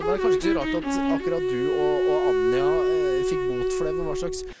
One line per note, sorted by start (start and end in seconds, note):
0.00 0.18 G#4
0.18 0.39 F#4
0.42 0.59 E4
0.59 0.80 D#4
0.83 1.19 C#4
1.19 4.48 F#4